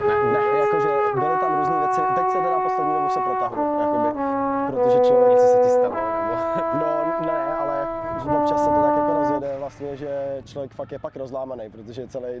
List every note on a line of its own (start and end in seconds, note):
0.00 1.16 G#4
1.16 3.51 F#4
3.55 4.13 D4
4.13 4.72 C#4
4.72 5.89 B3
5.93 8.25 E4
8.25 9.42 D4